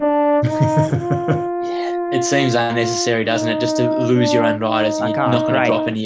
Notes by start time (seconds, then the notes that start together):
0.00 D4
0.44 D#4
0.91 F4
3.23 D#4
4.13 D4
4.58 D#4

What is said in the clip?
Yeah, it seems unnecessary, doesn't it? Just to lose your own riders, and you're not going to drop any